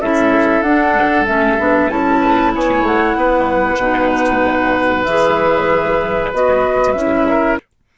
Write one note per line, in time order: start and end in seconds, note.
0.00 0.62 C#4
0.00 0.65 E4
0.00 2.19 A4
0.00 0.62 E5
0.62 1.25 D4
0.62 1.26 D4
0.62 1.25 F#5
1.26 1.58 A3
1.26 1.57 C#4
1.26 1.89 E5
1.58 1.89 B3
1.58 1.89 D4
1.89 2.53 C#4
1.89 3.78 E4
1.89 2.52 A5
2.19 2.51 B4
2.54 2.82 B3
2.54 3.17 C#5
2.54 2.86 G#5
2.82 3.14 A3
2.82 5.04 F#5
3.16 3.78 B3
3.16 7.28 B4
3.78 5.04 B2
3.78 5.07 D#4
5.04 6.32 E3
5.04 6.33 G#4
5.04 6.30 E5
6.32 6.94 B3
6.32 6.96 F#4
6.32 6.92 D#5
6.92 7.57 C#4
6.92 7.59 E4
6.92 7.55 E5
7.29 7.59 A#4